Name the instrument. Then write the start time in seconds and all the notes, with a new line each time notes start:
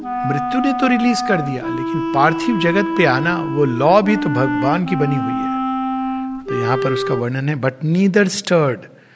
clarinet
0.00 B3
1.60 E4
4.01 D4
4.82 C4
6.45 G4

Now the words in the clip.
मृत्यु ने तो रिलीज़ कर दिया, लेकिन पार्थिव जगत पे आना, वो लॉ भी तो भगवान की बनी हुई है। तो यहाँ पर उसका वर्णन है but neither stirred